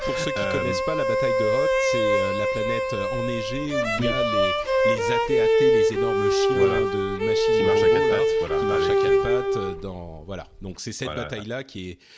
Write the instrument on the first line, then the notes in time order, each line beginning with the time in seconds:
violin
0.00 C5
3.69 D5
3.84 E5
4.01 D5
4.66 C5
4.96 A#4
5.28 A4
5.94 G4
7.19 A4
8.47 G4